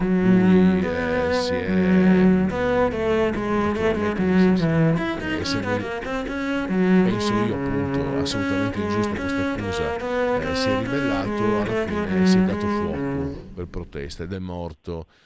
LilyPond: \new Staff \with { instrumentName = "cello" } { \time 4/4 \tempo 4 = 144 fis2 b2 | fis2 b4 a4 | gis4 a8 gis8 fis4 e4 | e'8 dis'8 cis'8 b8 ais8 c'8 cis'4 |
fis4 gis4 cis2 | cis'4 gis4 cis'4 ais4 | b4 c'4 cis'4 gis4 | a8 gis8 fis4 gis4 cis4 | }